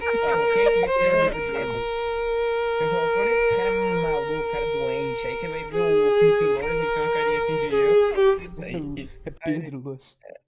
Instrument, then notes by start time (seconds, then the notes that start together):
violin
0.00 A#4
0.86 C5
1.32 A#4
5.71 G#4
6.61 A#4
7.70 G#4
8.15 G4